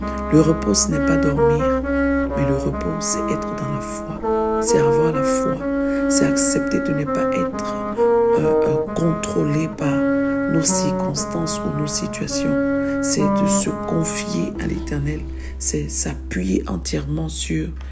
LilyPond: \new Staff \with { instrumentName = "bassoon" } { \time 4/4 \tempo 4 = 132 gis2 cis'4 ais8 c'8 | cis'4 cis4 gis2~ | gis4~ gis16 a4 ais4 c'8.~ | c'16 cis'2.~ cis'16 c'8~ |
c'8 gis4 ais4 dis4 gis8~ | gis4. cis'2 fis8~ | fis8 gis2~ gis8 cis'4~ | cis'4 g4 gis2 | }